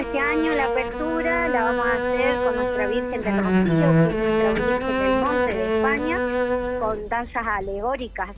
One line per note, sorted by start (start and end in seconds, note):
0.00 0.92 A#3
0.92 3.21 B3
3.24 3.43 G3
3.43 3.66 F#3
3.66 4.10 E3
4.10 4.56 A3
4.58 4.81 B3
4.81 5.26 C4
5.26 5.49 B3
5.52 5.97 A3
5.97 6.89 B3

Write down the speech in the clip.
este año la apertura la vamos a hacer con nuestra Virgen del Rocío, que es nuestra Virgen del Monte de España, con danzas alegóricas